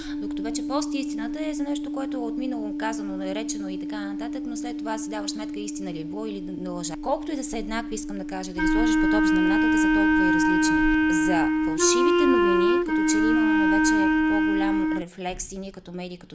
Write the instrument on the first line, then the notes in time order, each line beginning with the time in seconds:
clarinet
0.00 D4
8.56 D#4
11.77 F4
12.85 D#4